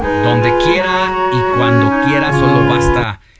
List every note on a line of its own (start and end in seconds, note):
0.00 0.74 G#3
0.00 0.39 D#4
0.00 0.75 B4
0.00 0.76 G#5
0.39 0.77 F4
0.74 1.50 F#3
0.74 1.89 F#4
0.74 2.65 C#5
0.74 1.53 A#5
1.52 2.28 C#4
1.52 3.03 G#5
1.89 2.27 D#4
2.28 3.03 C#3
2.28 3.03 F4
2.65 3.03 B4